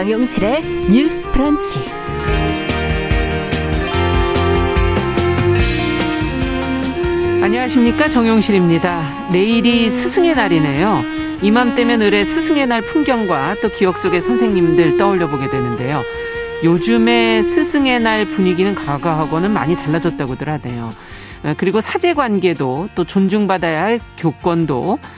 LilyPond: \new Staff \with { instrumentName = "viola" } { \time 4/4 \tempo 4 = 95 dis'4 f'4 g'4 gis'4 | ais'2 g'2 | f'4 dis'4 c'4 f'4 | dis'4 cis'2 b4 |
cis'4 dis'4 cis'4 dis'4 | ais'2 gis'8 fis'8 f'4 | gis'4 ais'4. f'4. | dis'2 cis'2 | }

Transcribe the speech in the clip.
정용실의 뉴스 프런치. 안녕하십니까. 정용실입니다. 내일이 스승의 날이네요. 이맘때면 을의 스승의 날 풍경과 또 기억 속의 선생님들 떠올려 보게 되는데요. 요즘에 스승의 날 분위기는 과거하고는 많이 달라졌다고들 하네요. 어, 그리고 사제 관계도 또 존중받아야 할 교권도